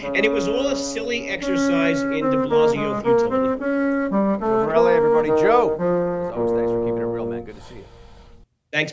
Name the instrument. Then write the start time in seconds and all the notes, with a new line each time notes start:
bassoon
0.00 C#3
1.40 C#4
2.20 C4
2.48 A#3
2.74 G#3
3.04 A#3
3.29 C4
3.60 C#4
4.10 G3
4.40 A3
4.73 A#3
5.25 D#3
5.77 F3
6.34 A#2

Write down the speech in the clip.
And it was all a silly exercise in de Blasio futility. Joe Borelli, everybody. Joe, as always, thanks for keeping it real, man. Good to see you. Thanks,